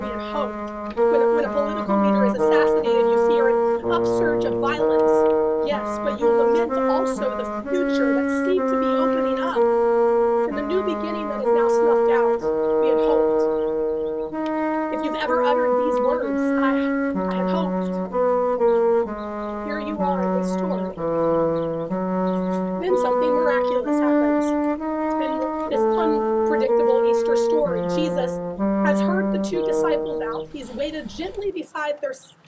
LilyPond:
\new Staff \with { instrumentName = "bassoon" } { \time 4/4 \tempo 4 = 63 gis4 ais8 gis8 g8 dis8 ais4 | ais,4 dis4 gis8 ais8 c'8 gis8 | cis'4 c'4 ais4 gis4 | ais4 dis2 dis'4 |
b4 cis'4 fis4 b8 ais8 | gis4 fis4 e4 fis4 | b4 d'4 dis'4 a4 | ais4 f4 g4 dis4 | }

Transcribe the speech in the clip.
We had hoped. When, when a political leader is assassinated, you fear an upsurge of violence, yes, but you lament also the future that seemed to be opening up and the new beginning that is now snuffed out. We had hoped. If you've ever uttered these words, I, I had hoped. Here you are in this story. Then something miraculous happens in this unpredictable Easter story. Jesus has heard the two disciples out. He's waited gently beside their,